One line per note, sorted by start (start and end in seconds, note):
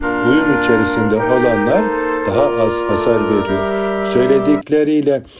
0.00 1.15 A#2
0.00 1.14 D4
0.00 1.17 F4
0.00 1.74 A#4
1.15 2.88 A#3
1.15 2.30 D#4
1.15 1.74 G4
1.74 2.32 A4
1.74 2.31 C5
2.30 3.44 F4
2.30 4.61 A#4
2.30 3.47 D5
2.88 3.46 A3
3.44 4.61 G3
3.44 4.60 G4
3.44 4.61 E5